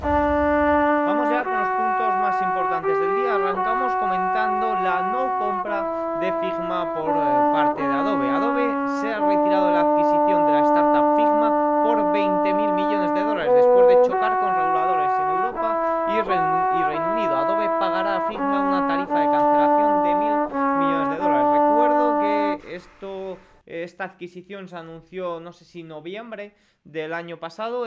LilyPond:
\new Staff \with { instrumentName = "trombone" } { \time 4/4 \tempo 4 = 85 d'2 fis'2 | g'4 fis'2. | e'2 d'4 cis'4~ | cis'4 d'2.~ |
d'2. b4 | fis'2 e'4 fis'4 | e'2 cis'4 d'4~ | d'4 cis'4 d'2 | }